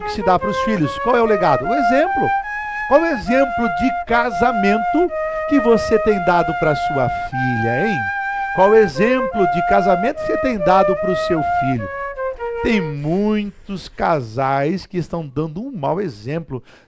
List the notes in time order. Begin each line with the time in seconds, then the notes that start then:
0.00 G#4
0.18 A#4
0.39 C5
0.81 C#5
1.22 D#5
1.63 F5
2.04 G5
2.43 G#5
3.25 F5
4.06 D#5
4.28 F5
5.08 D#5
6.08 F5
7.31 G5
8.94 C5
9.31 F5
10.14 D#5
10.58 D5
10.95 D#5
11.35 F5
11.77 C#5
12.15 C5
12.37 A#4